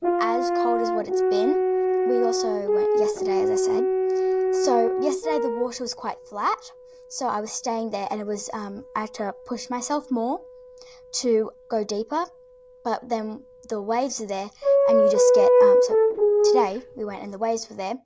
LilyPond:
\new Staff \with { instrumentName = "horn" } { \time 4/4 \tempo 4 = 115 f'2 fis'2~ | fis'4 gis'4 fis'2~ | fis'2 ais'4 b'4~ | b'1~ |
b'1~ | b'1~ | b'1 | cis''4 b'4. a'8 gis'4 | }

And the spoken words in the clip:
as cold as what it's been. We also went yesterday, as I said. So yesterday the water was quite flat. So I was staying there and it was, um, I had to push myself more to go deeper. But then the waves are there and you just get, um, so today we went and the waves were there.